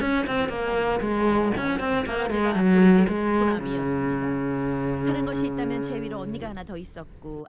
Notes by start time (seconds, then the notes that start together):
0.00 C#4
0.26 C4
0.48 A#3
1.00 G#3
1.57 C#4
1.79 C4
2.06 A#3
2.30 G#3
2.54 F#3
3.08 G#3
3.58 C#3